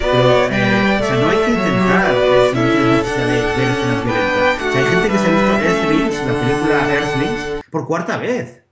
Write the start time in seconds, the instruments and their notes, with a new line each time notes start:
0.00 cello B3, viola F#4, violin B4 D5
0.26 violin C#5
0.49 cello G3, viola B4, violin D5 G5
0.99 cello A3, viola A4, violin E5
1.54 cello F#3, violin C#5
1.78 viola G4
2.00 viola F#4, violin B4 D5
2.06 cello B3
2.53 cello C#4, viola E4, violin A4 E5
3.03 viola D4, cello D4, violin F#5
3.55 cello C#4
4.06 cello B3, violin B4 G5
4.58 cello A3, violin F#4 F#5
5.07 cello G3, violin B4 E5
5.59 cello A3, viola C#4, violin A4
6.09 cello D3, viola D4, violin F#5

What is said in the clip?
Pero, eh, o sea, no hay que intentar eh, si no tienes necesidad de ver escenas violentas. O sea, hay gente que se ha visto Earthlings, la película Earthlings, por cuarta vez.